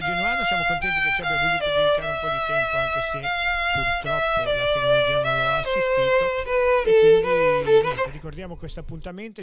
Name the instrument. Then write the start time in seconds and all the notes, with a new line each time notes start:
violin
0.00 F5
0.81 G5
1.22 F5
1.60 D5
2.01 E5
3.22 F5
4.05 E5
4.45 D5
5.24 E5
5.64 C5
6.45 B4
6.85 A4
7.23 B4
7.65 A4
7.83 B4
7.97 C5